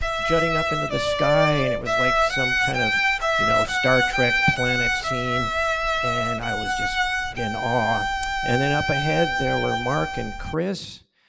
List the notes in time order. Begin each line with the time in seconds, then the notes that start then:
0.01 E5
0.90 D5
1.85 E5
2.29 F#5
2.73 G5
3.21 E5
3.67 F#5
4.12 G5
4.56 F#5
5.03 E5
6.42 F#5
7.36 G5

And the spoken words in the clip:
jutting up into the sky, and it was like some kind of, you know, Star Trek planet scene. And I was just in awe. And then up ahead, there were Mark and Chris,